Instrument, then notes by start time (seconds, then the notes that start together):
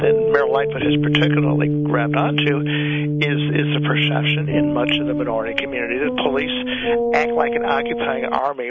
tuba
0.00 A3
0.79 D3
4.51 D4
5.25 C#4
6.02 B3
6.83 A#3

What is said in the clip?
that Mayor Lightfoot has particularly grabbed onto is is the perception in much of the minority community that police act like an occupying army